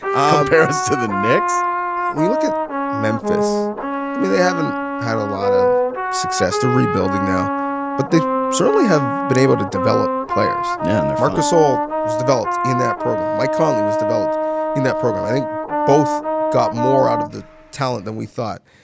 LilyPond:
\new Staff \with { instrumentName = "trombone" } { \time 4/4 \tempo 4 = 111 g'4 fis'4 f'2 | dis'4 cis'4 gis4 cis'4~ | cis'2 b4 fis'4 | gis'4 cis'2 c'4 |
cis'2 c'4 f'4 | dis'4 d'4 dis'4 f'4 | dis'1~ | dis'4 d'4 dis'4 d'4 | }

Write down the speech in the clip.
Um, Compare us to the Knicks. when you look at Memphis, I mean, they haven't had a lot of success. They're rebuilding now, but they certainly have been able to develop players. Yeah, and they're Marc fun. Gasol was developed in that program. Mike Conley was developed in that program. I think both got more out of the talent than we thought,